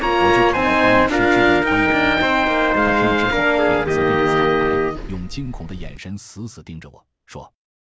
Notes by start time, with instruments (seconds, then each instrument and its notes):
0.00 cello A#3, horn F4, trumpet C#5, oboe A#5
0.53 cello C4, horn D#4, trumpet C5, oboe G#5
1.08 cello D4, horn F4, trumpet A#4, oboe F5
1.62 cello D#4, horn D#4, oboe G5
1.91 cello D4
2.21 cello C4, trumpet C5
2.47 cello A#3
2.74 cello G#3, oboe F5
3.31 cello A#3, horn D4, trumpet A#4
3.58 trumpet G#4
3.85 cello D#3, horn A#3, trumpet G4, oboe D#5